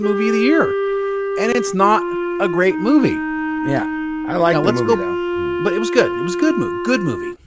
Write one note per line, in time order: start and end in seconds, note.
0.00 1.77 G4
1.77 2.66 F4
2.66 4.44 D#4
4.44 7.35 F4